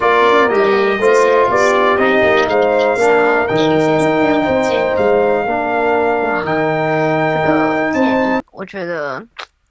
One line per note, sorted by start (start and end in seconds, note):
0.00 0.50 A#3
0.00 0.49 F4
0.00 0.99 A#4
0.00 0.48 D5
0.48 0.99 G3
0.48 0.99 G4
0.48 1.47 D#5
0.99 1.48 A3
0.99 1.98 F4
0.99 1.49 C5
1.48 1.97 B3
1.48 2.48 G4
1.48 1.97 D5
1.97 2.22 C4
1.97 2.97 D#4
1.97 2.47 D#5
2.23 2.47 A#3
2.47 2.95 G#3
2.47 2.98 C5
2.47 3.47 F5
2.95 3.45 A#3
2.95 3.48 D4
2.95 4.43 A#4
3.47 3.99 D#3
3.47 5.47 D#4
3.47 4.96 G5
3.99 4.21 D#4
4.21 4.46 D4
4.43 4.69 C4
4.43 5.43 C5
4.69 4.94 A#3
4.96 5.45 G#3
4.96 6.45 F5
5.45 6.43 A#3
5.45 6.45 D4
5.45 7.94 A#4
6.43 7.42 D#3
6.43 8.40 D#4
6.43 7.94 G5
7.44 7.94 D#4
7.94 8.40 C4
7.94 8.40 C5
7.94 8.40 A5